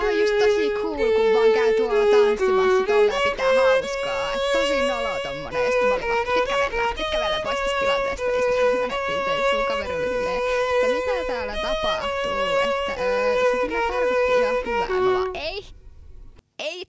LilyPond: \new Staff \with { instrumentName = "violin" } { \time 4/4 \tempo 4 = 125 gis'2 a'2 | gis'4 fis'4 gis'8 cis''8 c''4 | cis''2.~ cis''8 b'8~ | b'8 ais'8 b'8 cis''8 ais'8 dis''4 cis''8~ |
cis''4 b'4. cis''4.~ | cis''8 b'2.~ b'8 | dis''4 cis''2 b'4~ | b'8 ais'8 b'4. ais'8 fis'4 | }